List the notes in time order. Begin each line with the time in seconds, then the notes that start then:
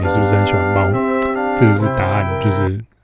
0.00 B3 D4 G4 F5
0.92 C4 E5
1.34 D4 F5
1.78 C3 E4 C5 G5
2.27 A#4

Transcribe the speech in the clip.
你是不是很喜欢猫？”这就是答案，就是。